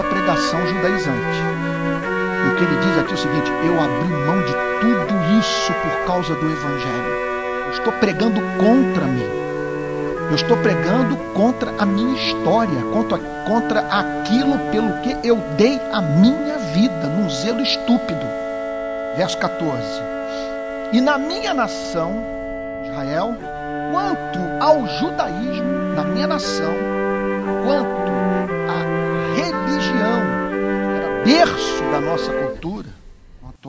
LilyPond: <<
  \new Staff \with { instrumentName = "flute" } { \time 4/4 \tempo 4 = 59 d''4 cis''2 b'4 | d''4 e''4 d''2 | cis''4 b'2 cis''4~ | cis''4 fis''2 e''4~ |
e''1~ | e''2. fis''4~ | fis''4 d''4 b'4 g'4 | c''2 b'4 a'8 b'16 c''16 | }
  \new Staff \with { instrumentName = "trumpet" } { \time 4/4 cis''8 b'4. ais'4 fis'4 | b'4 cis''4 b'2 | a'2 gis'4 a'4~ | a'1~ |
a'1~ | a'1~ | a'2 g'4 d'4 | g'4 a'4 g'2 | }
  \new Staff \with { instrumentName = "cello" } { \time 4/4 d'8 fis'8 g'8 cis'8 fis'8 e'8 d'4 | fis'4 g'4 fis'2~ | fis'2 e'2~ | e'4 d'2 cis'4~ |
cis'1~ | cis'2. d'4~ | d'2. b4 | e'4 d'2 e'8 c'8 | }
  \new Staff \with { instrumentName = "cello" } { \time 4/4 b4 e4 fis4 b,4 | b4 ais4 b2 | fis4 d4 e4 a,4~ | a,4 d2 a4~ |
a1~ | a2. d4~ | d4 fis4 g4. fis8 | e4 fis4 g8 a8 c'8 a8 | }
>>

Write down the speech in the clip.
à pregação judaizante. E o que ele diz aqui é o seguinte: eu abri mão de tudo isso por causa do Evangelho. Eu estou pregando contra mim. Eu estou pregando contra a minha história, contra, contra aquilo pelo que eu dei a minha vida, num zelo estúpido. Verso 14. E na minha nação, Israel, quanto ao judaísmo na minha nação, quanto à religião, que era berço da nossa cultura, quanto